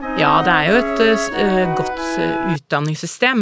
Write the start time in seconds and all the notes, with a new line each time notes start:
0.00 C4 D#4 D#5 G#5
0.33 F#5
0.64 C#4 G#4 C#5 E5
1.29 D#4 F#4 F#5
1.61 B4
1.92 E4 G#5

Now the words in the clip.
Ja, det er jo et uh, godt eh, utdanningssystem,